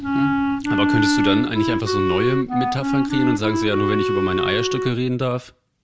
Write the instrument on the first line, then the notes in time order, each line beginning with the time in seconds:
clarinet
0.00 C#4
0.62 D4
1.51 E4
1.83 F#4
2.46 B3
2.77 C#4
3.07 D4
3.39 E4
3.68 F#4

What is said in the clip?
Ja. Aber könntest du dann eigentlich einfach so neue Metaphern kreieren und sagen so, ja, nur wenn ich über meine Eierstöcke reden darf?